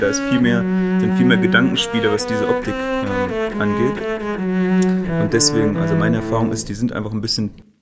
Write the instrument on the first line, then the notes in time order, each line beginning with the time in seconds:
cello
0.00 C#4
0.42 F#3
1.74 A#3
2.18 B3
2.65 C4
3.07 B3
3.29 A3
3.52 G#3
3.98 A3
4.20 G#3
4.38 F#3
5.07 E3
5.29 D3
5.73 E3
6.16 A2